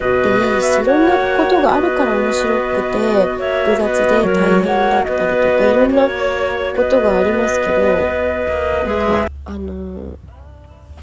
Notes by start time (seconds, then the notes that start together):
0.00 B2 F#4 B4 D#5
0.44 B3
0.61 E5
0.84 A#3 C#5 F#5
1.69 B3 B4 D#5
3.38 A#3 C#5 E5
3.80 B3 B4 D#5
4.22 F#3 A#4 C#5
4.61 A#3 C#5 F#5
5.03 B3 B4 D#5
5.89 A#3 C#5
6.75 B3 B4 D#5
8.48 A#3
8.85 G#3 G#4 E5